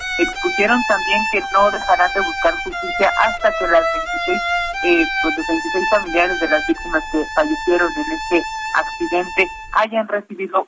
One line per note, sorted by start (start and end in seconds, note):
0.00 0.34 F#5
0.35 0.67 G5
0.67 1.35 A5
1.35 2.70 G5
2.72 3.39 F5
3.39 4.05 E5
4.05 4.73 F5
4.73 5.37 G5
5.37 6.05 A5
6.06 6.73 G5
6.75 9.78 A5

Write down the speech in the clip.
Expusieron también que no dejarán de buscar justicia hasta que las 26, eh, pues los 26 familiares de las víctimas que fallecieron en este accidente hayan recibido